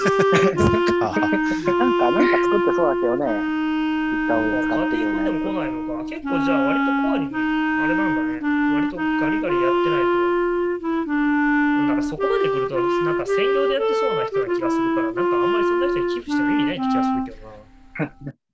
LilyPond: \new Staff \with { instrumentName = "clarinet" } { \time 4/4 \tempo 4 = 111 g'4 f'4 dis'4 f'4~ | f'2 dis'2~ | dis'2.~ dis'8 cis'8~ | cis'4. dis'2 d'8~ |
d'8 dis'4 f'2~ f'8 | e'8 d'2 g'4 f'8~ | f'8 g'4 a'4 g'16 f'16 e'4 | f'2 d'4 c'4 | }